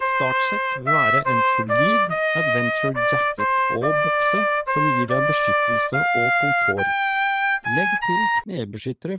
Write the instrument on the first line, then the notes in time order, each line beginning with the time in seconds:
trumpet
0.00 C5
0.85 E5
1.24 C5
1.68 D5
2.09 D#5
2.95 D5
3.38 C5
3.82 D5
4.66 C5
5.08 D5
5.92 F5
6.77 G5
7.63 G#5
8.01 A#5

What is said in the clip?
startsett være en solid adventure jacket og bukse som gir deg beskyttelse og komfort. Legg til knebeskyttere